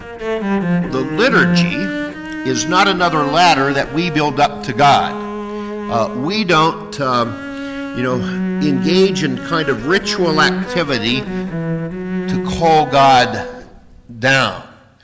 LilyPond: \new Staff \with { instrumentName = "cello" } { \time 4/4 \tempo 4 = 141 ais8 a8 g8 f8 dis4 f4 | d'4 dis'2 c'4 | cis'4 ais4 gis2~ | gis1~ |
gis4 cis'2 fis4~ | fis2 cis'4 ais8 gis8 | fis4 b8 ais8 gis8 fis8 e4 | fis2 b2 | }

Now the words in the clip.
the liturgy is not another ladder that we build up to God. Uh, we don't, um, you know, engage in kind of ritual activity to call God down.